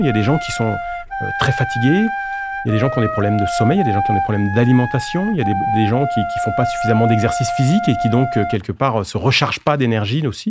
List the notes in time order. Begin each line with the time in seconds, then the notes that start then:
0.00 F5
1.09 G5
2.67 D#5
3.20 F5
3.75 G5
4.28 G#5
5.40 G5
5.91 F5